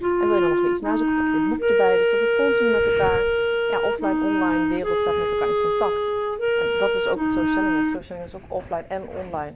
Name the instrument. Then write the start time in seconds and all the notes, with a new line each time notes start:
clarinet
0.00 F4
0.80 D#4
1.59 A#4
3.99 D#4
4.81 G#4
6.38 A#4
7.16 D#4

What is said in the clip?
En wil je dan nog weer iets nazoeken, pak je het boek erbij. Dus dat het continu met elkaar, ja, offline, online wereld staat met elkaar in contact. En dat is ook wat socialing is. Socialing is ook offline en online.